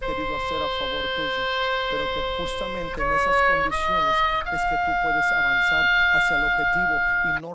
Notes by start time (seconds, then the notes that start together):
0.01 C5
2.98 C#5
3.70 D#5
4.45 F5